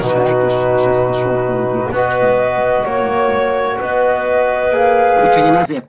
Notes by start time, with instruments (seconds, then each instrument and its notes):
0.00 double bass B2, trombone D#4, clarinet F#4, flute B4
1.90 double bass B3, trombone F#4, clarinet B4, flute D#5
2.84 double bass A#3, flute C#5, clarinet C#5
3.79 double bass B3, clarinet B4, flute D#5
4.69 double bass A#3, trombone G#4, flute F5
5.19 double bass G#3